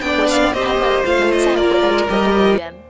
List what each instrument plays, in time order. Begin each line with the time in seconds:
0.00 cello B3, viola D4, violin D5 G5
0.29 violin F5
0.53 cello C4, viola G4, violin C5 D#5
0.77 cello A#3
1.04 cello A3, viola F4, violin F5
1.31 violin D#5
1.56 cello A#3, violin A#4 D5
1.82 cello G#3
2.08 cello G3, viola G4, violin D#5